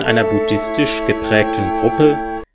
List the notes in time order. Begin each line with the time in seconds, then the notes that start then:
0.00 A3 A4 C#5 E5
0.65 E4
1.21 G5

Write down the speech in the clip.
einer buddhistisch geprägten Gruppe